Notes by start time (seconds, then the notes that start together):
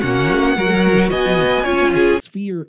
0.00 A#3 C#4 F#4 F#5
0.56 F#3 F#4 A#4
1.10 B3 D#5 G#5
1.64 C#4 F4 C#5
1.94 G#4